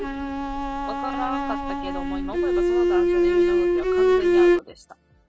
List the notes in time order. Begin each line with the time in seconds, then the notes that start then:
0.00 C#4
2.33 F4
3.82 F#4
4.21 F4